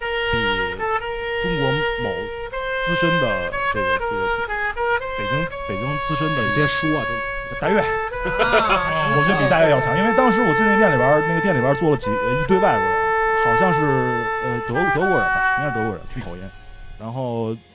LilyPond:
\new Staff \with { instrumentName = "oboe" } { \time 4/4 \tempo 4 = 120 ais'4. a'8 ais'2~ | ais'4 c''2 cis''8 c''8 | ais'4 gis'8 ais'8 c''4 cis''4~ | cis''2.~ cis''16 a'8.~ |
a'16 b'4 cis''2 a'8.~ | a'1 | b'4 a'2.~ | a'4. g'8 fis'2 | }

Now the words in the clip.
比中国某资深的这个这个北京北京资深的直接说啊，这大悦，我觉得比大悦要强。因为当时我进那个店里边，那个店里边坐了几一堆外国人，好像是呃德德国人吧，应该是德国人，听口音，然后